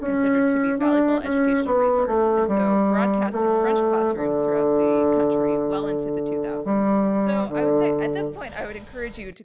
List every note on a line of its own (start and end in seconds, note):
0.00 0.78 C#4
0.78 1.20 D4
1.23 1.64 C#4
1.65 2.06 B3
2.06 2.47 A3
2.47 3.31 G3
3.31 4.15 A3
4.15 6.64 D3
6.64 7.48 G3
7.48 8.31 D3